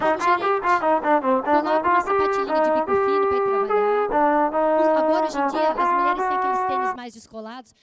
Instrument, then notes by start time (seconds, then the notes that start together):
trombone
0.00 D#4
0.19 F4
0.41 G4
0.63 F4
0.81 D#4
1.03 D4
1.22 C4
1.45 D4
1.64 D#4
1.84 F4
2.06 G4
2.48 D#4
2.87 G4
3.68 G#4
4.11 D4
4.52 D#4
5.32 C#4
5.55 D#4
5.76 F4
6.17 F#4